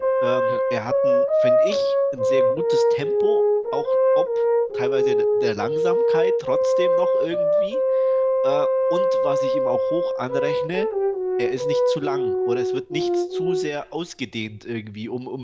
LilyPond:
\new Staff \with { instrumentName = "horn" } { \time 4/4 \tempo 4 = 140 c''2 cis''4 dis''4 | cis''4 c''4 ais'4 gis'4~ | gis'8 ais'8 c''4 ais'4 gis'4~ | gis'4 ais'2 c''4~ |
c''4 d''4 c''2~ | c''1 | b'4 a'8 g'8 fis'4 b'4 | fis'2 f'4 fis'4 | }